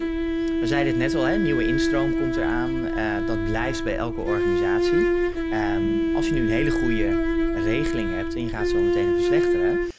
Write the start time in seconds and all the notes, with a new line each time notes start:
0.00 E4
4.26 F4
5.35 E4
8.57 F4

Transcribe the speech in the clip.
We zeiden het net al, hè, nieuwe instroom komt eraan. Eh dat blijft bij elke organisatie. Ehm, als je nu een hele goede regeling hebt en je gaat zo meteen een verslechteren,